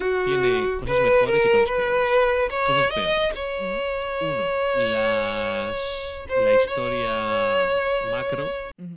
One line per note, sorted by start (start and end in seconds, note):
0.00 0.82 F#4
0.87 1.26 B4
1.26 1.66 A#4
1.66 2.49 B4
2.49 2.90 C#5
2.90 3.31 D#5
3.35 6.26 C#5
6.28 6.67 C5
6.67 8.72 C#5